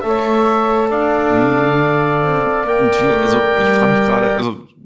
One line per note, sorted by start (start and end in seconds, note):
0.00 0.90 A3
0.00 2.66 A4
0.00 0.89 C#5
0.00 0.88 E5
0.89 2.21 D4
0.89 4.42 D5
0.89 2.67 F5
2.21 2.63 C4
2.63 3.07 A#3
2.63 4.42 A#4
2.63 4.43 G5
3.11 3.55 A3
3.56 4.43 G3